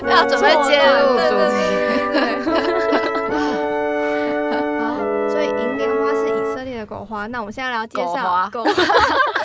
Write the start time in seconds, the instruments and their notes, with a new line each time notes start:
0.00 tuba A#3, trombone C#4, horn C#5, trumpet F#5
0.81 tuba B3, trombone F#4, horn B4, trumpet D5
1.64 trombone G4
2.46 tuba C#4, trombone E4, horn A4, trumpet E5
3.29 tuba D4, trombone D4, trumpet F#5
4.94 tuba G#3, horn B4, trumpet E5
5.74 tuba A3, trombone C#4, horn A4